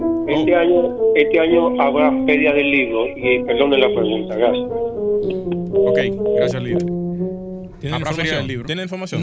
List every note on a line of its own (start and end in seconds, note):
0.00 0.25 E4
0.27 0.49 D#4
0.49 0.74 C#4
0.74 0.97 B3
0.97 1.47 A3
1.49 1.97 B3
1.97 2.45 C4
2.45 3.20 C#4
3.22 3.46 B3
3.46 3.70 A#3
3.70 3.95 G#3
3.95 4.44 F#3
4.44 4.69 B3
4.70 4.95 A#3
4.95 5.20 G#3
5.23 5.45 F#3
5.45 5.69 F3
5.71 6.17 G3
6.17 6.41 G#3
6.41 6.66 F#3
6.69 7.18 F3
7.18 7.68 F#3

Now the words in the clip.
Este, Oh. año, este año habrá feria del libro y perdonen la pregunta, gracias. Ok, gracias líder. ¿Tienen información? del libro. ¿Tienen información?